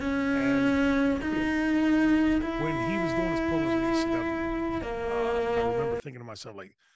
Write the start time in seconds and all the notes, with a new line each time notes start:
0.00 C#4
1.21 D#4
2.41 E4
4.81 A#3